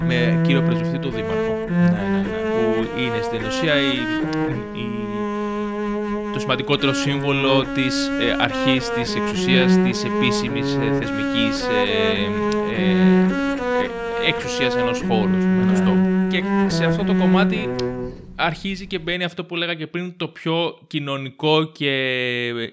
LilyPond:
\new Staff \with { instrumentName = "cello" } { \time 4/4 \tempo 4 = 106 e2 a4 f8 g8 | a4 ais4 c'8 cis'8 dis'8 dis8 | gis1 | cis'8 cis4 cis'4. c'8 ais8 |
gis8 fis4 gis4 cis4 cis'8~ | cis'8 b8 a8 gis4 fis4 cis'8 | b8 ais4 b4 fis4.~ | fis4 g8 e8 fis4 b,4 | }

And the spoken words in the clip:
Με κύριο πρεσβευτή το Δήμαρχο. Ναι, ναι, ναι. Που είναι στην ουσία η, η, το σημαντικότερο σύμβολο της ε, αρχής της εξουσίας της επίσημης ε, θεσμικής ε, ε, ε εξουσίας ενός χώρου, ας πούμε, ενός ναι. τόπου. Και σε αυτό το κομμάτι αρχίζει και μπαίνει αυτό που λέγα και πριν το πιο κοινωνικό και